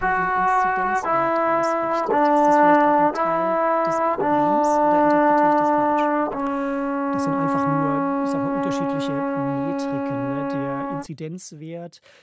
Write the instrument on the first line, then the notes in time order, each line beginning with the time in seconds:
trombone
0.00 F#4
1.04 E4
2.11 D4
3.13 E4
4.20 D4
6.32 C#4